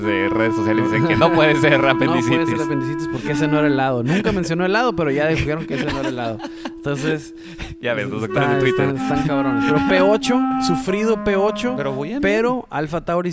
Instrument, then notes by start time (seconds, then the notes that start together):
clarinet
0.00 E4
3.20 D4
3.82 E4
8.27 F#4
8.94 C4
9.26 C#4
10.20 C4
10.84 G#3